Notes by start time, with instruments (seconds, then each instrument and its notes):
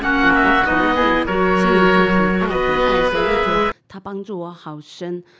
0.00 cello A#3, clarinet C#4, oboe F#4 F#5
0.34 oboe E5
0.64 cello B3, clarinet D#4, oboe D#5
0.95 clarinet E4, oboe G#4
1.25 cello F#3, clarinet F#4, oboe A#4 C#5
2.48 cello B3, oboe B4 D#5
3.11 cello A#3, clarinet G#4, oboe E5
3.44 cello G#3